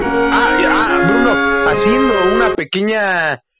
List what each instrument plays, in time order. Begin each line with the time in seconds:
0.00 double bass A#3, viola C#4, oboe A#4 F#5
0.43 double bass C4, viola D#4
0.83 double bass C#4, viola F4, oboe G#4 F5
1.09 viola F#4
1.26 viola G#4, oboe C#5
1.68 double bass G#3, oboe C5 D#5
2.13 viola F#4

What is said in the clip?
ah, ah, Bruno, haciendo una pequeña,